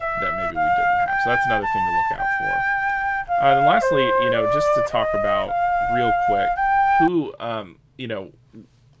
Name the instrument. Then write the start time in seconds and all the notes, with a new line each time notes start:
flute
0.00 E5
0.54 F5
1.06 G5
1.61 A5
2.17 G5
3.27 F5
3.81 C5
4.33 D5
4.90 D#5
5.47 F5
6.56 G5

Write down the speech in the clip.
that maybe we didn't have. So that's another thing to look out for. Uh, and lastly, you know, just to talk about real quick, who um, you know,